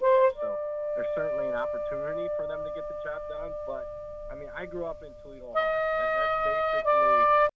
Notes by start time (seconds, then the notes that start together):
0.00 C5
0.32 D5
5.53 D#5
6.84 D5